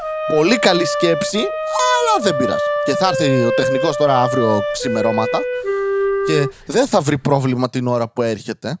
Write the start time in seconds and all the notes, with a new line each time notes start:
0.00 D#5
0.44 D5
1.33 D#5
2.20 D5
3.04 C5
3.91 D5
4.79 B4
5.64 G4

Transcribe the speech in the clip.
Πολύ καλή σκέψη, αλλά δεν πειράζει. Και θα έρθει ο τεχνικός τώρα αύριο ξημερώματα και δεν θα βρει πρόβλημα την ώρα που έρχεται.